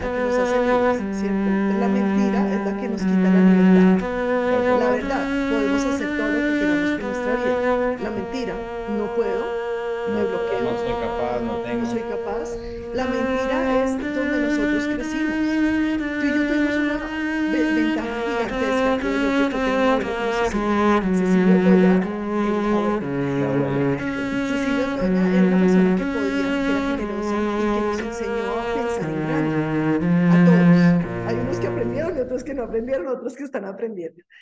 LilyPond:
\new Staff \with { instrumentName = "cello" } { \time 4/4 \tempo 4 = 60 b4 g2 fis4 | b4 cis'4 d'4 b4 | ais1~ | ais4 c'4 d'4 dis'4 |
d'4 dis'4 ais8 c'8 cis'8 c'8 | ais8 gis8 fis4 gis4 cis4 | cis'4 fis4 cis'4 gis4 | ais4 dis4 f4 ais,4 | }